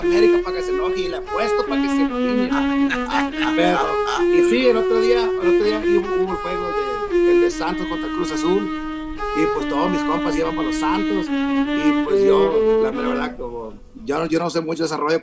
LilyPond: \new Staff \with { instrumentName = "viola" } { \time 4/4 \tempo 4 = 144 f'4 fis'2 gis'4 | cis'4 b4 cis'4 b8 cis'8 | dis'4 gis'4 f'4 fis'4~ | fis'4 f'8 dis'8 f'8 fis'8 gis'4~ |
gis'4 f'4 dis'2~ | dis'2 gis'4 d'4~ | d'4 dis'2 cis'4 | d'4 g4 a4 b4 | }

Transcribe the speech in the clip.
América para que se enoje y le apuesto para que se piñen. Pero, y sí, el otro día, el otro día hubo, el juego de, el de Santos contra Cruz Azul y pues todos mis compas llevan para los Santos y pues yo, la mera verdad, como yo no, yo no sé mucho de desarrollo,